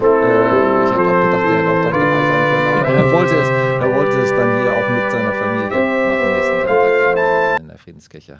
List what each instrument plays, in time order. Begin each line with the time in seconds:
0.00 tuba A3, trombone C4, horn E4, trumpet A4
0.51 tuba G3
0.94 tuba F3, horn A4, trumpet C5
1.43 tuba E3
1.90 tuba D3, trombone F4, horn B4, trumpet D5
2.84 tuba C3, trombone G4, horn C5, trumpet E5
3.79 tuba G3, horn B4, trumpet D5
5.70 tuba C4, horn C5, trumpet E5
6.18 tuba B3
6.66 tuba A3, trombone F4, trumpet F5
7.13 trombone E4, trumpet A5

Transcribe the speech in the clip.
Äh, ich hätte auch gedacht, er hätte auch gleich dabei sein können, aber er wollte es, er wollte es dann hier auch mit seiner Familie machen, nächsten Sonntag in Memmingen in der Friedenskirche.